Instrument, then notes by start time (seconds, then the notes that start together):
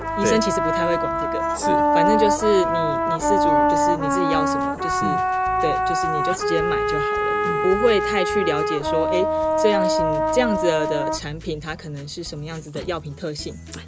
trombone
0.00 E4
1.61 D4
2.39 E4
3.19 D4
3.97 C#4
4.78 F#4
6.39 G#4
8.80 D#4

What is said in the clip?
医生其实不太会管这个，是，反正就是你你饲主就是你自己要什么，就是、嗯、对，就是你就直接买就好了，嗯、不会太去了解说，哎，这样型这样子的产品它可能是什么样子的药品特性，